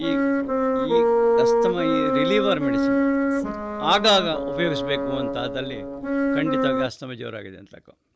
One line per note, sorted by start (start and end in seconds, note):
0.00 0.43 C#4
0.47 0.88 C4
0.88 1.74 A#3
1.75 2.58 C4
2.58 3.42 C#4
3.42 4.28 G#3
4.30 6.01 C#3
6.01 6.44 C#4
6.44 6.86 C4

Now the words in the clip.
ಈ ಈ ಅಸ್ತಮ ಈ ರಿಲೀವರ್ ಮೆಡಿಸಿನ್ ಸರಿ. ಆಗಾಗ ಉಪಯೋಗಿಸಬೇಕು ಅಂತ ಆದಲ್ಲಿ ಖಂಡಿತವಾಗಿ ಅಸ್ತಮ ಜೋರಾಗಿದೆ ಅಂತ ಲೆಕ್ಕ.